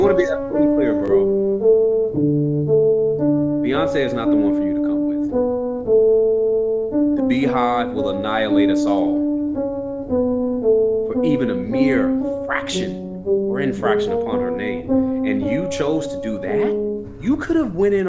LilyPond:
\new Staff \with { instrumentName = "tuba" } { \time 4/4 \tempo 4 = 113 cis'4 d'4 g4 a4 | d4 a4 d'4 cis'4 | d'2 b4 a4~ | a4 d'8 c'8 b4 cis'4 |
d'2 cis'4 b4 | a4 b4 c'4 cis'4 | fis4 g4 gis8 ais8 b4 | c'4 cis'2 gis4 | }